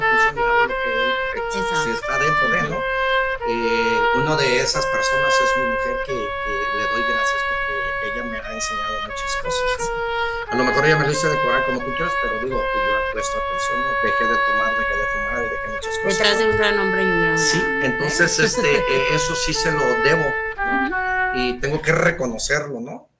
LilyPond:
\new Staff \with { instrumentName = "oboe" } { \time 4/4 \tempo 4 = 89 a'8 ais'8 c''4 ais'4 d''4 | c''4 ais'2 c''4~ | c''4 cis''2.~ | cis''8 dis''4 cis''8 b'8 ais'4 gis'8~ |
gis'8 c''4 cis''4 c''4 cis''8~ | cis''2.~ cis''8 a'8~ | a'2.~ a'8 b'8~ | b'4 a'4. g'8 fis'4 | }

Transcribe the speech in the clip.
atención y hago lo que eh, si está dentro de, Ujú. ¿no? Eh, una de esas personas es mi mujer que, que le doy gracias porque ella me ha enseñado muchas cosas. ¿no? A lo mejor ella me lo hizo decorar como tú quieras, pero digo, yo he puesto atención, ¿no? dejé de tomar, dejé de fumar y dejé muchas cosas. Detrás de un gran hombre y un gran Sí, gran entonces este, eh, eso sí se lo debo, ¿no? Y tengo que reconocerlo, ¿no?